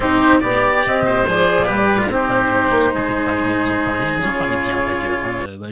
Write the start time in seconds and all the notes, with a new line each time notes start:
0.00 C4 D#4 G4 C5
0.40 B3 G4 D5
0.85 C4 D#5
1.05 C5
1.27 F3 G#4 D5
1.66 G3 G4 B4
1.97 F4
2.08 C4 D#4 G4 C5
2.70 A#3
2.94 G#3 G#4
4.16 C#3 F4 C#5